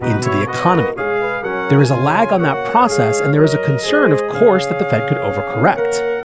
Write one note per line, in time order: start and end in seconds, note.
0.00 0.45 B2
0.00 0.22 D#4
0.00 0.46 F#4
0.00 0.24 B4
0.22 0.46 E4
0.22 0.47 C#5
0.45 0.69 B3
0.45 0.95 F#4
0.45 0.94 B4
0.45 0.95 D#5
0.73 0.97 A#3
0.95 1.42 G#3
0.95 1.44 G#4
0.95 1.19 C#5
0.95 1.43 F5
1.20 1.41 B4
1.41 1.90 F#3
1.41 1.90 C#4
1.41 1.89 A#4
1.41 1.78 F#5
1.78 2.38 G#5
1.90 2.38 C#3
1.90 2.38 F4
1.90 3.82 C#5
2.38 2.85 A#3
2.38 2.84 F#4
2.38 2.86 F#5
2.84 3.37 G#3
2.84 3.32 G#4
2.84 3.37 F5
3.37 3.85 F#3
3.37 3.82 A#4
3.37 4.33 D#5
3.82 4.32 G#3
3.82 5.74 G#4
3.82 4.30 C5
4.32 5.28 C#3
4.32 6.23 C#5
4.32 5.76 F5
5.29 5.53 C#4
5.54 5.74 C4
5.74 6.22 A#3
5.74 6.23 A#4
5.74 6.23 F#5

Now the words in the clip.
into the economy. There is a lag on that process, and there is a concern, of course, that the Fed could overcorrect.